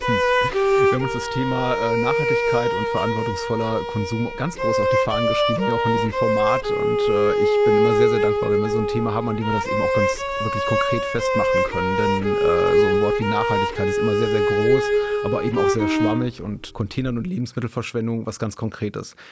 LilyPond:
\new Staff \with { instrumentName = "violin" } { \time 4/4 \tempo 4 = 118 b'4 g'4 ais'2~ | ais'1~ | ais'4 c''4 d''4 ais'4 | c''4 gis'2.~ |
gis'2~ gis'8 ais'8 c''4 | cis''2 c''4 ais'4 | gis'2 ais'4 gis'4~ | gis'2~ gis'8 g'8 dis'4 | }